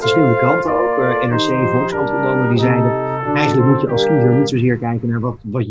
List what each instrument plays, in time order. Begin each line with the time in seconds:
0.00 tuba A3, trombone F4, horn C5, trumpet F5
0.66 tuba A#3, horn A#4, trumpet D5
0.96 horn A4
1.28 tuba D#3, trombone D#4, horn G4, trumpet C5
1.61 tuba F3
1.91 tuba G3, trombone D4, trumpet A#4
2.58 tuba C3, trombone D#4, trumpet A4
3.22 tuba D3, trombone D4, horn F#4
3.56 trombone C4
3.85 tuba G3, trombone A#3, horn D4, trumpet G4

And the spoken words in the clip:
verschillende kranten ook, NRC, Volkskrant onder andere, die zeiden eigenlijk moet je als kiezer niet zozeer kijken naar wat, wat